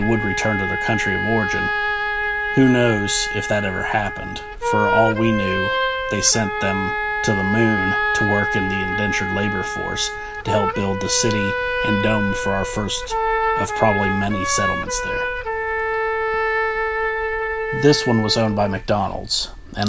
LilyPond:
\new Staff \with { instrumentName = "oboe" } { \time 4/4 \tempo 4 = 102 gis'1~ | gis'2.~ gis'8. ais'16~ | ais'8. c''2 gis'4~ gis'16~ | gis'1~ |
gis'4.~ gis'16 a'8 b'4.~ b'16~ | b'2~ b'16 a'4 gis'8.~ | gis'16 cis''4 b'4 a'4.~ a'16~ | a'1 | }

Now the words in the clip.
would return to their country of origin. Who knows if that ever happened? For all we knew, they sent them to the moon to work in the indentured labor force to help build the city and dome for our first of probably many settlements there. This one was owned by McDonald's, and